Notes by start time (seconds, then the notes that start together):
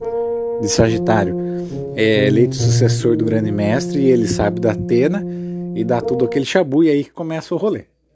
0.00 A#3
0.85 F3
1.70 C#3
2.14 C3
2.58 A#2
3.00 D#3
3.41 F3
6.00 A#3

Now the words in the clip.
de Sagitário é eleito sucessor do grande mestre e ele sabe da Atena e dá tudo aquele chabu e aí começa o rolê.